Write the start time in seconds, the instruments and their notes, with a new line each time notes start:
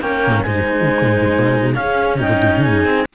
0.00 cello A#3 C#4, horn A#4, clarinet G5
0.42 cello G#3 D#4, horn C5, clarinet G#5
1.73 cello C#4, horn G#4, clarinet F5
2.17 cello D#4, horn D#5, clarinet G5
2.62 horn G#4, clarinet G#5
2.85 cello C4